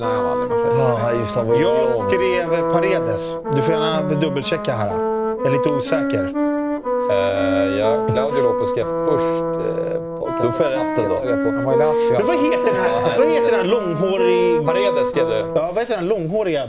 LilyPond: \new Staff \with { instrumentName = "bassoon" } { \time 4/4 \tempo 4 = 123 b4 ais4 gis4 ais4 | b4 e2 a4 | fis4 gis4 a4 b4 | cis'4 d'4 b4 cis'4 |
a4 b4 e2~ | e4 e'4 dis'4 cis'4 | ais4 b2 ais4 | gis4 ais4 b4 e4 | }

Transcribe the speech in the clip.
Nej, han aldrig i Marseille. Ah, just han var i jag Lyon. skrev Paredes. Du får gärna dubbelchecka här. Jag är lite osäker. Eh, ja, Claudio Lopez ska jag först... Eh, ta, kan Då får rätt ändå. På. Han var i Lazio. Men vad heter den här, vad heter den här långhårig... Paredes skrev du. Ja, vad heter den långhåriga